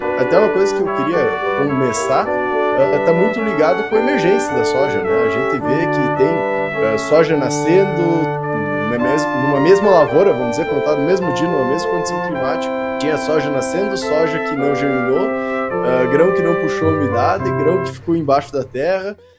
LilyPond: <<
  \new Staff \with { instrumentName = "trumpet" } { \time 4/4 \tempo 4 = 107 b'4. cis''8 d''4 cis''4 | d''4 e''4. fis''8 g''4 | fis''4 e''4 d''4 e''4~ | e''4 fis''2 d''4 |
a''4 ais''8 a''8 g''2 | a''2 g''2~ | g''4 e''4 f''4 e''4 | d''2. c''4 | }
  \new Staff \with { instrumentName = "horn" } { \time 4/4 fis'4 g'4 a'8 b'8 a'8 g'8 | fis'4 b'4 a'4 g'4 | a'4. g'8 fis'4 b'4 | a'1 |
d''2. c''4~ | c''1~ | c''2 d''4 c''4~ | c''2 b'4 g'4 | }
  \new Staff \with { instrumentName = "trombone" } { \time 4/4 d'4. e'8 fis'4 e'4 | d'2 cis'4 d'4~ | d'4 cis'4 d'2 | cis'4 d'2. |
f'2 e'8 d'8 e'4 | f'2 e'2~ | e'4 a'4 g'2 | a'4 g'4. f'8 e'4 | }
  \new Staff \with { instrumentName = "tuba" } { \time 4/4 b8 a8 g4 fis8 g8 a8 ais8 | b8 a8 g4 a4 b4 | a8 g8 a4 d4 g4 | a4 d2. |
d'4 g8 a8 ais4 a4 | f8 g8 a8 f8 c'2~ | c'2 b4 c'4 | f4 g4 g,4 c4 | }
>>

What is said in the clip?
Até uma coisa que eu queria começar está uh, muito ligado com a emergência da soja. Né? A gente vê que tem uh, soja nascendo numa mesma lavoura, vamos dizer, plantada no mesmo dia, numa mesma condição climática. Tinha soja nascendo, soja que não germinou, uh, grão que não puxou umidade, grão que ficou embaixo da terra,